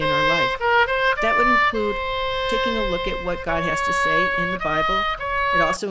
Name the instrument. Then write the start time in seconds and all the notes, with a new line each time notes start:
oboe
0.00 C5
0.60 A#4
0.87 C5
1.16 D5
1.73 C5
3.47 C#5
4.59 D#5
5.19 C#5